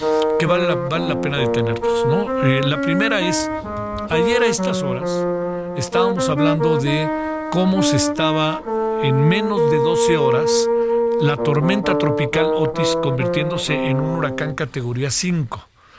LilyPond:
\new Staff \with { instrumentName = "bassoon" } { \time 4/4 \tempo 4 = 132 dis4 f4 f,4 ais,4 | ais4 c'4 cis'4 dis'4 | gis4 ais4 fis4 f4~ | f4 ais8 c'8 d'8 ais8 dis'4~ |
dis'4 d'4 dis'4 a4~ | a4 ais2.~ | ais4 ais,8 c8 d4 dis4 | e4 f4 c2 | }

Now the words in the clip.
que vale, la, vale la pena detenernos. ¿no? Eh, la primera es, ayer a estas horas estábamos hablando de cómo se estaba en menos de 12 horas la tormenta tropical Otis convirtiéndose en un huracán categoría 5.